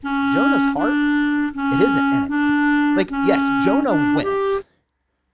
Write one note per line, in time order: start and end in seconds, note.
0.03 0.76 C#4
0.76 1.52 D4
1.54 2.28 C#4
2.28 3.05 D4
3.09 3.86 C#4
3.86 4.22 D4
4.22 4.60 G4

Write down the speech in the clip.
Jonah's heart, it isn't in it. Like, yes, Jonah went,